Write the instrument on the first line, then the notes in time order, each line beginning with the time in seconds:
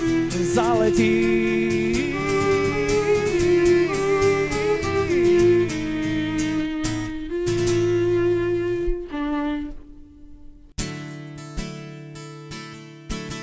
viola
0.00 E4
0.34 F4
2.13 G4
2.71 G#4
3.31 F4
3.87 G4
4.50 G#4
4.83 G4
5.08 F4
5.67 D#4
7.29 F4
9.11 D4